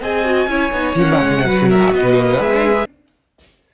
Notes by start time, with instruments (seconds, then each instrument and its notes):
0.00 cello C4, viola G#4, violin D#5 G#5
0.24 viola F#4
0.46 cello C#4, viola E4, violin C#5
0.71 cello B3, viola D#4
0.95 cello A#3, viola C#4, violin F#5
1.20 cello G#3
1.44 cello F#3, viola F#4, violin B4
1.68 violin A#4 E5
1.90 cello B3, violin B4 D#5
2.14 cello A#3
2.38 cello G#3, viola G#4, violin E5